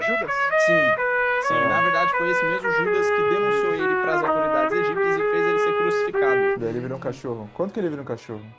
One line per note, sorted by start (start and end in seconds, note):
0.00 0.23 E5
0.27 0.50 C#5
0.50 0.97 D#5
0.97 1.43 B4
1.43 2.12 C#5
2.12 2.59 B4
2.63 2.86 A#4
2.86 3.78 G#4
3.78 4.11 F#4
4.11 4.23 F4
4.27 4.70 D#4
4.70 4.94 G#4
4.95 5.18 G4
5.18 6.12 G#4
6.14 6.61 G4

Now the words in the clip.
Judas? Sim. Sim, Ah. na verdade foi esse mesmo Judas que denunciou ele para as autoridades egípcias e fez ele ser crucificado Daí ele virou um cachorro. Quanto que ele vira um cachorro?